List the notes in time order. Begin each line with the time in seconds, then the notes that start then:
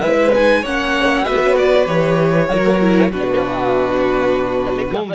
0.00 G#3 E4 B4 E5
0.33 D#4 G#5
0.61 A#3 C#4 C#5 F#5
1.23 B3 F#4 B4 E5
1.57 D5
1.86 E3 G4 C#5
2.49 F#3 F#4 A#4
2.81 E4
3.11 B2 D4 F#4 B4